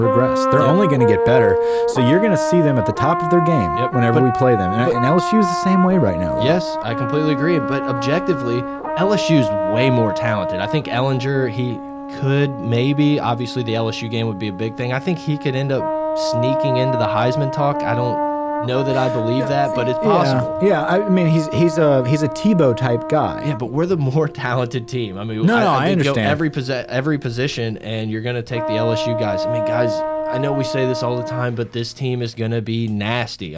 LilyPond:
\new Staff \with { instrumentName = "trombone" } { \time 4/4 \tempo 4 = 61 c'4 ais4 dis'4 f'4 | fis'4 f'4 dis'4 cis'4~ | cis'4 dis'2 cis'4~ | cis'1 |
dis'2 d'4 dis'4~ | dis'1 | f'1~ | f'4 dis'2. | }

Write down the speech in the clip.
regress. They're Yep. only going to get better. So you're going to see them at the top of their game Yep. whenever But- we play them. And, and LSU is the same way right now. Though. Yes, I completely agree. But objectively, LSU's way more talented. I think Ehlinger, he could maybe, obviously, the LSU game would be a big thing. I think he could end up sneaking into the Heisman talk. I don't know that I believe that, but it's possible. Yeah, yeah. I mean, he's he's a he's a Tebow type guy. Yeah, but we're the more talented team. I mean, No, no, I go understand. every posi every position, and you're going to take the LSU guys. I mean, guys, I know we say this all the time, but this team is going to be nasty.